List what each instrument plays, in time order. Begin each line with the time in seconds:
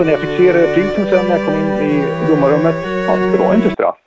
0.00 cello D3 F#4, horn A4, violin D5
0.95 cello G3 G4, horn B4
1.88 cello E3, violin C#5
2.82 cello F#3 F#4, horn A#4
3.31 cello E4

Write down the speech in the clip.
Och när jag fick se reprisen sen när jag kom in i domarrummet, ja, det var inte straff.